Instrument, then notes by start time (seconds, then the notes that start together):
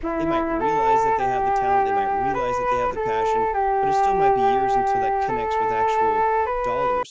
flute
0.02 E4
0.59 A4
1.18 G4
2.34 B4
2.95 A4
3.53 G4
5.28 A4
6.46 B4